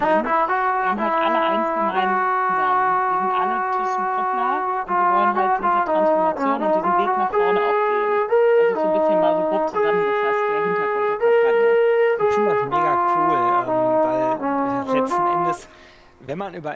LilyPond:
\new Staff \with { instrumentName = "trombone" } { \time 4/4 \tempo 4 = 123 dis'8 e'8 fis'4 e'2 | fis'1~ | fis'2 f'4 fis'8 f'8 | dis'4 cis'8 dis'8 f'8 fis'8 gis'4~ |
gis'4 ais'4 dis'2 | gis'2. ais'4~ | ais'4 gis'4 f'2 | dis'4. cis'4 c'8 f'4 | }